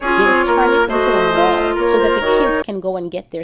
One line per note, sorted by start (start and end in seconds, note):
0.00 0.23 C#4
0.00 0.89 F4
0.00 0.45 G#4
0.00 0.87 C#5
0.23 0.45 C4
0.46 0.88 A#3
0.46 0.89 A#4
0.87 1.76 A3
0.87 1.31 F#4
0.87 1.75 C5
0.87 1.76 D#5
1.31 2.20 F4
1.75 2.19 A#3
1.75 2.62 A#4
1.75 1.98 C#5
1.98 2.20 C5
2.19 2.62 D#3
2.19 2.43 F#4
2.19 2.62 C#5
2.43 2.62 D#4